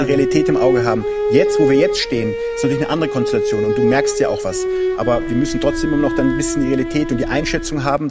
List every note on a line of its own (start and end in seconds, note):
0.00 1.00 F#4
1.00 2.00 G#4
2.00 2.96 A#4
2.96 4.46 G#4
4.49 4.99 F#4
4.99 7.98 E4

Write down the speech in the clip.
die Realität im Auge haben. Jetzt, wo wir jetzt stehen, ist natürlich eine andere Konstellation und du merkst ja auch was. Aber wir müssen trotzdem immer noch dann ein bisschen die Realität und die Einschätzung haben,